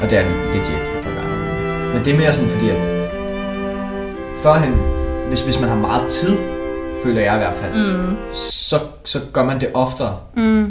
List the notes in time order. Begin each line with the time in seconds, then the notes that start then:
0.00 D3 D4 A4 F5
1.02 E3 G4 E5
1.55 C4
2.05 F3 A4 D5
3.10 G3 B3 G4
4.14 C3 E4 C5
7.50 C4
8.03 A#3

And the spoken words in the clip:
Og det er legit et par gange om ugen. Men det er mere sådan, fordi at førhen, hvis, hvis man har meget tid, føler jeg i hvert fald, Mm. så, så gør man det oftere, Mm.